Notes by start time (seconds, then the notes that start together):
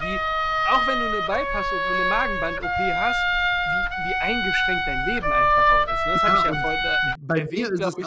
0.00 D#5
1.30 C#5
2.61 F5
3.90 F#5
5.21 D5
5.86 E5
6.52 F#5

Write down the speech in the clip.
wie auch wenn du eine Bypass- und eine Magenband-OP hast, wie, wie eingeschränkt dein Leben einfach auch ist. Ne? Das ja, habe ich ja vorhin äh, Bei erwähnt, mir ist es ich.